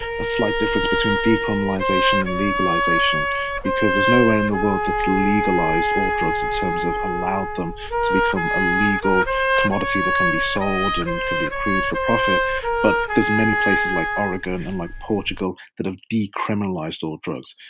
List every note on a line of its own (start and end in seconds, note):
0.00 1.79 A#4
1.79 2.24 C5
2.25 3.60 C#5
3.63 4.52 C5
4.52 7.90 G#4
7.90 8.35 A#4
8.35 9.02 G#4
9.02 9.25 A#4
9.26 9.70 C5
9.70 10.60 C#5
10.60 11.05 D#5
11.05 11.50 C5
11.50 11.93 C#5
11.93 12.61 C5
12.62 13.07 A#4
13.07 14.43 G#4